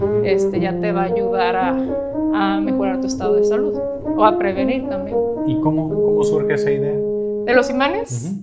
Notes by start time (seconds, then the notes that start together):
0.00 G#3
0.26 G3
0.54 F3
1.08 A#3
1.60 C4
1.88 C#4
2.13 D#4
2.64 C4
3.22 G#3
3.73 C#4
4.04 D#4
4.25 F4
4.56 C4
4.83 C#4
5.11 A#3
5.35 D#4
5.62 D#3
5.90 G#3
7.51 C#4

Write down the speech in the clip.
este, ya te va a ayudar a, a, mejorar tu estado de salud o a prevenir también. ¿Y cómo, cómo surge esa idea? De los imanes.